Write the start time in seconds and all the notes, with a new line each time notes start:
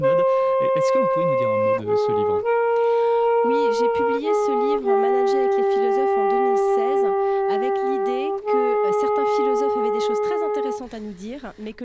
0.00 C5
1.82 G#4
2.42 A#4
4.19 G#4
4.80 G4
8.41 G#4